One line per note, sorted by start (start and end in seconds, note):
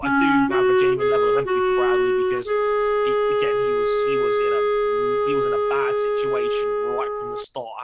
0.02 0.49 C#4
0.49 0.96 F#4
0.96 1.44 G#4
1.44 2.41 F#4
2.44 7.44 G#4